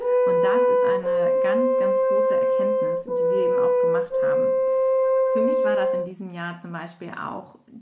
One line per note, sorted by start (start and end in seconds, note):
0.00 1.02 B4
1.03 3.06 C5
3.06 4.08 B4
4.10 6.11 C5